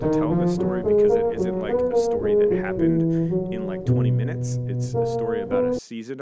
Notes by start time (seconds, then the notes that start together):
0.01 D#3
0.29 F3
0.58 F#3
0.84 G#3
1.09 A#3
1.38 F#3
1.68 B3
1.91 A#3
2.21 G#3
2.50 F#3
2.77 E3
3.29 F#3
3.87 B2
4.94 A#3
5.50 B3